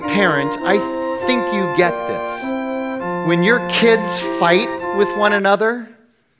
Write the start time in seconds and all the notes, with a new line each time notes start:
0.00 D4 F4 A#4 A#5
0.58 C4 E4 C5
1.20 F4 A5
1.78 A#3 D5 G5
2.39 C4 E4 C5
2.98 F3 F4 A5
4.19 E4 G4 A#5
4.79 F4 A5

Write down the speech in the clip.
parent, I think you get this. When your kids fight with one another,